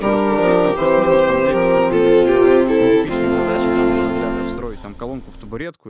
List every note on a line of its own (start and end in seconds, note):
0.00 0.38 G3
0.00 0.75 D4
0.00 1.90 G4
0.00 0.76 A#4
0.40 0.75 F3
0.75 1.52 E3
0.75 3.06 C4
0.75 1.52 C5
1.52 2.30 F3
1.52 1.91 A#4
1.90 2.67 F4
1.90 2.27 A4
2.27 3.06 C3
2.27 2.65 G4
2.68 3.06 E4
2.68 3.06 A4
3.06 4.60 F2
3.06 4.62 A3
3.06 4.62 C4
3.06 4.62 F4